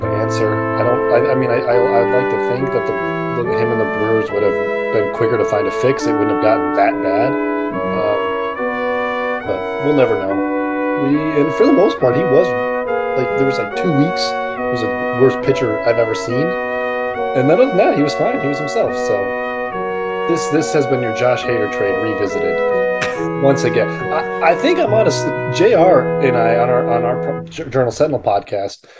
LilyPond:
<<
  \new Staff \with { instrumentName = "trumpet" } { \time 4/4 \tempo 4 = 70 a'2 b'4 cis''4 | d''4 e''4 cis''4 a'4 | b'4 cis''4 d''4 fis''4 | b'4 cis''4 dis''4 f''4 |
fis''4 dis''4 e''4 dis''4 | fis''4 e''4 dis''4 cis''4 | fis''4 dis''4 e''8 dis''8 cis''4~ | cis''4 b'4 gis'2 | }
  \new Staff \with { instrumentName = "horn" } { \time 4/4 e'4. fis'8 g'2 | a'4 b'4 a'2 | gis'4 ais'4 b'4 ais'4 | b'4 ais'4 b'2 |
cis''4 b'4. ais'8 b'4 | cis''2 b'4 ais'4 | cis''4 b'2. | ais'4 fis'4 e'2 | }
  \new Staff \with { instrumentName = "trombone" } { \time 4/4 c'2 d'4 e'4 | a4 e'2 fis'4 | e'2 fis'4 e'4 | fis'4 e'4 fis'4 gis'4 |
fis'2 e'4 fis'4~ | fis'1~ | fis'2 b4 gis'4 | fis'8 e'8 dis'4 b2 | }
  \new Staff \with { instrumentName = "tuba" } { \time 4/4 a,4 a4 g4 fis8 e8 | fis4 gis4 a4 d'4~ | d'4 cis'4 b4 cis'4 | d'4 cis'4 b4 ais8 gis8 |
ais4 b4 cis'4 b4 | ais2 b4 fis4 | ais4 b8 ais8 gis8 fis8 e4 | fis4 b,4 e2 | }
>>